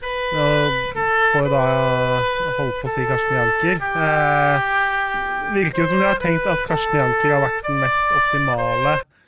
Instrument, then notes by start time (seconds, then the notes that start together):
oboe
0.02 B4
0.94 A4
1.44 B4
2.85 A4
3.79 G4
5.73 C5
6.19 B4
6.68 A4
7.63 D5
8.57 C5